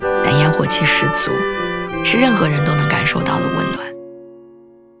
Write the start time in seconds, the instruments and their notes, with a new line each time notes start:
0.00 tuba G3, trombone B3, oboe D4 G4
0.62 tuba F#3, trombone D4, oboe A4 D5
1.23 tuba G3, trombone G4, oboe B4
1.57 tuba F3
1.88 tuba E3, oboe C5 G5
2.51 tuba B3, oboe D5 F5
3.17 tuba C4, oboe C5 D#5